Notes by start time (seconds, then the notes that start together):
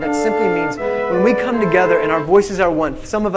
0.00 D4 A4 F5
0.76 G#3 B3 B4 E5
1.13 D5
1.51 A3 E4 A4 C5